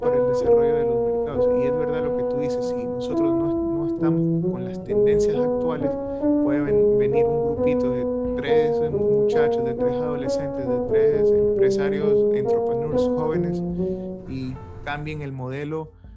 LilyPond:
\new Staff \with { instrumentName = "tuba" } { \time 4/4 \tempo 4 = 135 b4 ais2 b4~ | b2. e'4~ | e'4 e4 fis4 gis4 | b4 cis'4 d'4 gis4 |
ais4 b2 ais4 | gis4 ais4 b4 cis'4 | b8 a8 gis4 g4 gis4 | ais4 b4 f4 fis4 | }